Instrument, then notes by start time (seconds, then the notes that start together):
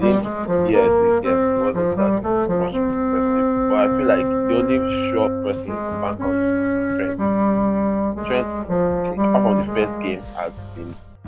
bassoon
0.00 G3
0.23 G#3
0.47 F3
0.72 A#3
1.23 C4
1.74 F3
1.95 G3
2.23 A3
2.47 F3
2.71 C4
5.67 G#3
6.18 C#4
7.17 G3
8.15 G#3
8.68 F3
9.15 G3
9.65 G#3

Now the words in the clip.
didn't. Yes, it, yes, it wasn't that much impressive. But I feel like the only sure person we can bank on is Trent. Trent, Okay. apart from the first game, has been